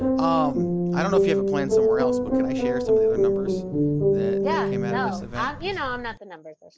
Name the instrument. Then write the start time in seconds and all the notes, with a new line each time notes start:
tuba
0.00 C4
0.55 F3
1.10 G3
1.69 A3
1.97 B3
2.30 C4
2.58 B3
2.86 A3
3.16 G3
3.45 F#3
3.71 D3
3.99 G3